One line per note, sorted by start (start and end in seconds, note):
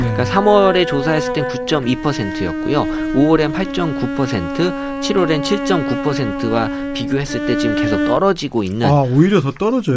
0.00 1.81 B3
1.82 3.62 D#4
3.62 7.26 C#4
7.27 8.17 D4